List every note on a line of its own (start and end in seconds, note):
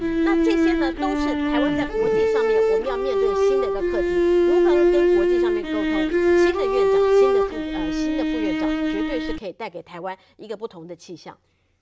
0.00 0.94 E4
0.97 1.89 D4
1.89 2.83 A4
2.85 3.79 G4
3.79 5.63 F4
5.63 6.10 D#4
6.10 6.53 F4
6.53 7.47 G4
7.50 9.38 D#4